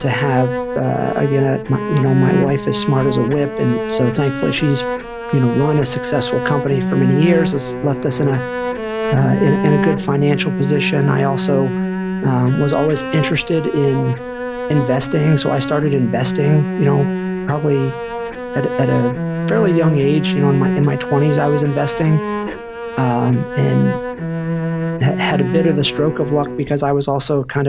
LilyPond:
\new Staff \with { instrumentName = "cello" } { \time 4/4 \tempo 4 = 72 b4 a4 gis8 fis8 gis4 | a4 cis'8 b8 ais4 b4 | fis4 b,4 b8 a8 g4 | fis2. cis'8 c'8 |
ais4 b4 cis'4 fis4~ | fis4 ais4 b4 e4 | fis4 b4 ais8 gis8 ais4 | b4 e4 fis4 b,4 | }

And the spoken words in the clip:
to have uh, again, uh, my, you know, my wife is smart as a whip, and so thankfully she's you know run a successful company for many years, has left us in a uh, in, in, a good financial position. I also um, was always interested in investing, so I started investing. You know, probably at, at a fairly young age. You know, in my in my twenties, I was investing, um, and had a bit of a stroke of luck because I was also kind